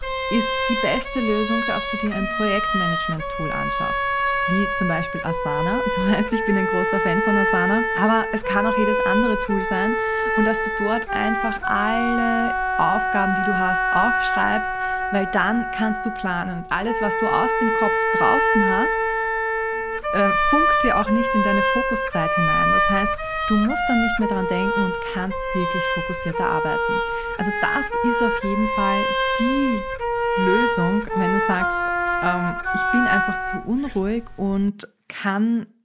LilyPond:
\new Staff \with { instrumentName = "oboe" } { \time 4/4 \tempo 4 = 57 c''4 cis''4 dis''4 cis''4~ | cis''4 b'4 a'2 | b'4 a'4. g'8 fis'4~ | fis'1 |
a'2. d''4 | c''4 d''4 dis''8 f''8 ais'4 | c''4 ais'4 gis'8 ais'8 c''4~ | c''8 ais'4 a'8 f'4 fis'4 | }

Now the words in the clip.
ist die beste Lösung, dass du dir ein Projektmanagement-Tool anschaffst, wie zum Beispiel Asana. Du weißt, ich bin ein großer Fan von Asana, aber es kann auch jedes andere Tool sein und dass du dort einfach alle Aufgaben, die du hast, aufschreibst, weil dann kannst du planen und alles, was du aus dem Kopf draußen hast, äh, funkt dir auch nicht in deine Fokuszeit hinein. Das heißt, du musst dann nicht mehr dran denken und kannst wirklich fokussierter arbeiten. Also das ist auf jeden Fall die Lösung, wenn du sagst, ähm, ich bin einfach zu unruhig und kann